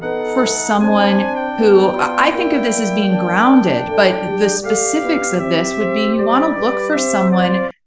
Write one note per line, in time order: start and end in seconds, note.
0.00 0.40 B3
0.00 0.77 D#4
0.00 0.77 A4
0.00 0.78 F#5
0.43 0.79 A3
0.79 1.56 C4
0.79 1.95 D4
0.79 1.55 C5
0.79 1.35 G#5
1.35 4.62 G5
1.55 2.32 B3
1.55 5.77 D5
1.95 2.31 F4
2.31 3.86 A#3
2.31 3.08 E4
3.09 4.62 D4
3.86 4.25 A3
4.26 4.64 G3
4.62 5.02 A3
4.62 7.31 G4
4.62 5.38 F5
5.02 5.39 B3
5.38 6.16 C4
5.38 6.15 E5
5.77 6.54 C5
6.17 6.94 G3
6.17 6.91 D5
6.56 6.94 B4
6.91 7.71 C4
6.91 7.71 C5
6.91 7.30 E5
7.31 7.71 F4
7.31 7.70 D5